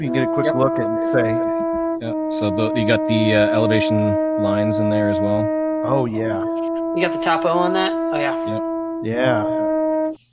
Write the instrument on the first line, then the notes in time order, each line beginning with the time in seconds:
horn
0.00 E4
2.00 D#4
6.12 E4
9.12 D#4